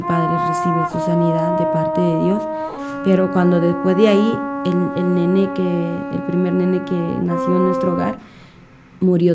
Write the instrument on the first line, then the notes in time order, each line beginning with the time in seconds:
trombone
0.00 F4
0.91 D#4
2.74 C#4
7.26 C4